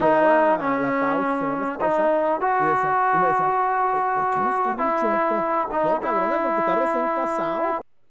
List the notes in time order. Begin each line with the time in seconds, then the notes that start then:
0.00 D#4
0.59 C#4
1.80 D#4
2.40 F#4
4.78 E4
5.71 D#4
6.02 E4